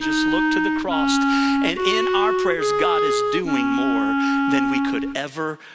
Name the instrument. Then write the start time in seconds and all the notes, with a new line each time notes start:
clarinet
0.00 D#4
0.86 C#4
1.73 F#4
2.56 G#4
3.44 C#4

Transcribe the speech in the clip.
Just look to the cross. And in our prayers, God is doing more than we could ever